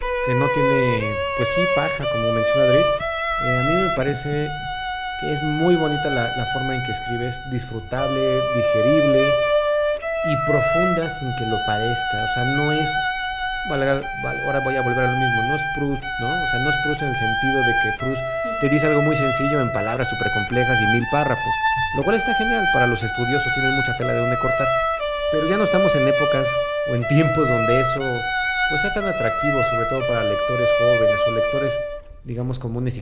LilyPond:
\new Staff \with { instrumentName = "violin" } { \time 4/4 \tempo 4 = 60 b'4 cis''4 d''4 e''4 | fis''1 | d''2 e''4 fis''4~ | fis''2 g''2 |
fis''4 g''4 e''2 | fis''8 g''8 a''4 g''4 fis''4 | e''4 d''2 e''4 | fis''4 e''4 d''2 | }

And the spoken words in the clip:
que no tiene, pues sí, paja, como menciona Adris, eh, a mí me parece que es muy bonita la, forma en que escribes, disfrutable, digerible y profunda sin que lo parezca. O sea, no es, ahora voy a volver a lo mismo, no es Proust, ¿no? O sea, no es Proust en el sentido de que Proust te dice algo muy sencillo en palabras súper complejas y mil párrafos, lo cual está genial para los estudiosos, tienen mucha tela de donde cortar. Pero ya no estamos en épocas o en tiempos donde eso pues sea tan atractivo, sobre todo para lectores jóvenes o lectores digamos, comunes y